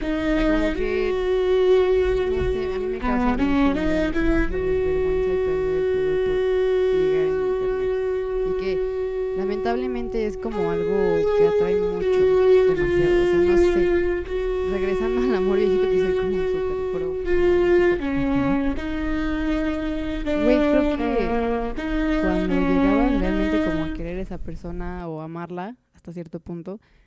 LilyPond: \new Staff \with { instrumentName = "viola" } { \time 4/4 \tempo 4 = 80 dis'4 fis'2. | b8 cis'8 dis'8 e'8 fis'2~ | fis'1~ | fis'2 gis'2 |
fis'4 f'2 fis'4~ | fis'2. f'4 | cis'4 dis'2 d'4 | ais4 dis'4 cis'4 dis'4 | }